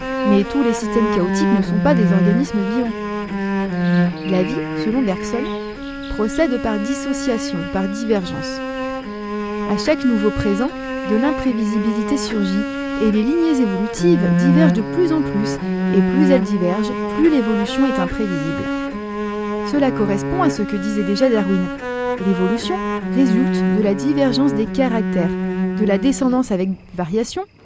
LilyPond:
\new Staff \with { instrumentName = "cello" } { \time 4/4 \tempo 4 = 73 c'8 ais8 gis8 g8 f4 ais8 gis8 | g8 f8 dis4 gis4 cis'4~ | cis'2 c'4 gis4 | cis'4 c'4 gis4 cis'4 |
ais4 f4 cis4 fis4 | gis4 ais8 c'8 cis'4 gis4 | cis4 cis'4. b8 ais8 gis8 | fis4 cis4 fis2 | }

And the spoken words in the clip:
Mais tous les systèmes chaotiques ne sont pas des organismes vivants. La vie, selon Bergson, procède par dissociation, par divergence. À chaque nouveau présent, de l'imprévisibilité surgit et les lignées évolutives divergent de plus en plus et plus elles divergent, plus l'évolution est imprévisible. Cela correspond à ce que disait déjà Darwin. L'évolution résulte de la divergence des caractères, de la descendance avec variation,